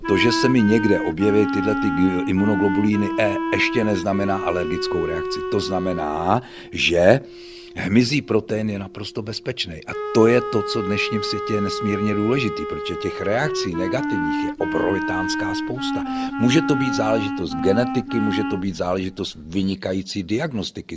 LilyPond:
\new Staff \with { instrumentName = "clarinet" } { \time 4/4 \tempo 4 = 103 e'4 dis'4 cis'2 | d'4 e'2 fis'4~ | fis'2. f'4~ | f'1~ |
f'4 gis'2.~ | gis'2. fis'8 e'8 | d'4 dis'2 cis'8 c'8 | cis'2 c'4 cis'4 | }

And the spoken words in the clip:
To, že se mi někde objeví tyhle ty imunoglobulíny E, ještě neznamená alergickou reakci. To znamená, že hmyzí protein je naprosto bezpečný. A to je to, co v dnešním světě je nesmírně důležitý, protože těch reakcí negativních je obrovitánská spousta. Může to být záležitost genetiky, může to být záležitost vynikající diagnostiky.